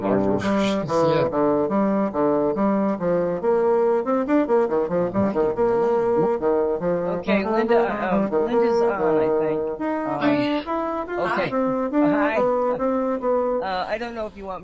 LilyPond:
\new Staff \with { instrumentName = "bassoon" } { \time 4/4 \tempo 4 = 141 g,4 g4 e4 d4 | g4 d4 g4 f4 | ais4. c'8 d'8 ais8 dis8 f8 | g8 dis8 ais2 dis4 |
f4 g8 a8 ais8 gis8 g8 dis8 | ais4 dis2 dis'4 | d'4 e'4 f'4 c'4 | d'4 b4 c'4 b4 | }